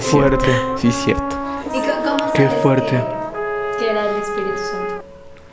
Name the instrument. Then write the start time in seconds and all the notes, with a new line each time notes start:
trombone
0.00 C4
0.81 C#4
1.66 D#4
3.34 G#4